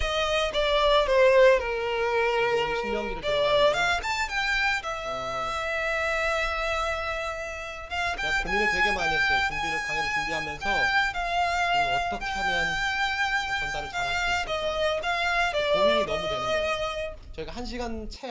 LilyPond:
\new Staff \with { instrumentName = "violin" } { \time 4/4 \tempo 4 = 112 dis''4 d''4 c''4 ais'4~ | ais'2 d''4 f''8 a''8 | g''4 e''2.~ | e''2~ e''8. f''8 g''8 gis''16~ |
gis''8. g''4 gis''2 g''16~ | g''8. f''2 g''4~ g''16~ | g''2 f''4 dis''4 | f''4 d''4 dis''2 | }